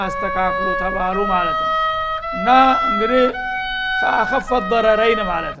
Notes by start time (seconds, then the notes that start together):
0.00 C#5
1.11 D#5
2.21 E5
3.32 F#5
4.46 D#5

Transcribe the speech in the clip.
አስተካክሉ ተባሉ ማለት ነው። እና እንግዲህ አከፈት ደረረይን ማለት